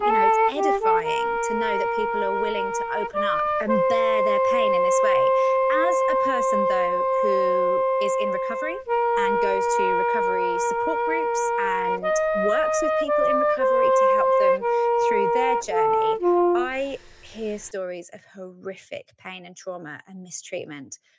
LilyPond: \new Staff \with { instrumentName = "saxophone" } { \time 4/4 \tempo 4 = 115 a'4 g'8 a'8 ais'2~ | ais'2 d''4 c''4~ | c''1~ | c''1~ |
c''4 ais'2.~ | ais'2. dis''4~ | dis''4 d''4 c''2 | ais'2 a'4 f'4 | }